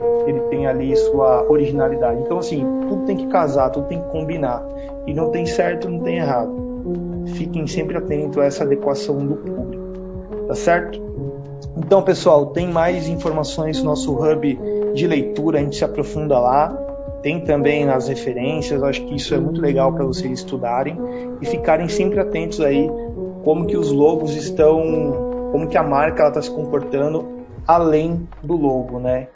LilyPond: \new Staff \with { instrumentName = "tuba" } { \time 4/4 \tempo 4 = 70 ais4 a4 ais4 c'4 | cis'2 ais4 b4 | f4 fis4 gis4 fis4 | gis4 cis2 cis'4 |
c'8 ais8 gis2~ gis8 cis'8~ | cis'8 ais4 b4 e4 fis8~ | fis8 b8 ais8 gis4 ais8 fis8 gis8 | ais8 fis8 b2. | }